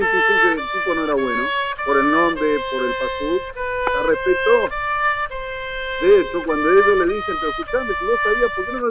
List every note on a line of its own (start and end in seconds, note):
0.00 0.56 A4
0.56 1.15 D5
1.17 1.75 C#5
1.77 2.35 D5
2.35 3.53 C5
3.55 4.12 B4
4.12 4.70 C5
4.70 5.28 D5
5.30 6.47 C5
6.48 7.06 D5
7.07 7.66 D#5
7.66 8.82 D5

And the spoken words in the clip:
intuición que el tipo no era bueno, por el nombre, por el pasú, la respetó. De hecho, cuando ellos le dicen, pero escúchame, si vos sabías, ¿por qué no lo